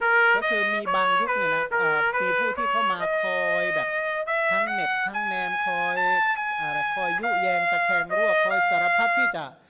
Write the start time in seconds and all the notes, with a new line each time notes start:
0.00 A#4
0.41 D#5
0.85 C#5
1.26 B4
1.71 A#4
2.13 B4
2.56 C#5
2.99 D#5
4.26 E5
4.67 F#5
5.13 G#5
5.96 A5
6.36 G#5
7.22 F5
8.09 D#5
8.50 F5